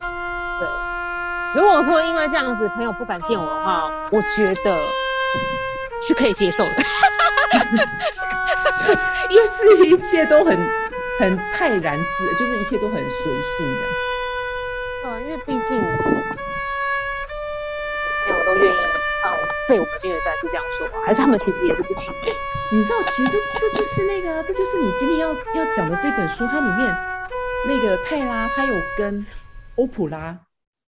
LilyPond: \new Staff \with { instrumentName = "oboe" } { \time 4/4 \tempo 4 = 66 f'2.~ f'8 dis'8~ | dis'8 gis'8 c''4. ais'8 gis'4~ | gis'4 fis'2 gis'8 a'8 | b'8 gis'8 cis''4 b'2~ |
b'4 a'4 cis''4 d''4~ | d''2 cis''8 b'8 a'8 b'8 | cis''2. b'4 | a'8 g'8 fis'4 b'4 cis''4 | }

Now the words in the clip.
对，如果说因为这样子朋友不敢见我的话，我觉得是可以接受的。就是一切都很。很泰然自，就是一切都很随性这样。对啊，因为毕竟我们的朋友都愿意啊被我们虐待，是这样说吗？还是他们其实也是不情愿？你知道，其实这就是那个，这就是你今天要要讲的这本书，它里面那个泰拉，他有跟欧普拉